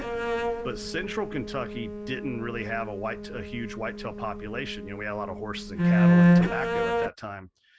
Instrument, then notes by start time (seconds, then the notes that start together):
cello
0.00 A#3
0.63 G#3
5.78 F3
6.45 A#3